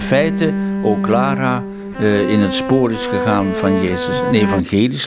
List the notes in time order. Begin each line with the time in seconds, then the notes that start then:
0.00 G3
1.94 C4
2.92 B3
3.39 A3
3.89 B3
4.35 G3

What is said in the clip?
feite ook Clara in het spoor is gegaan van Jezus. Een evangelisch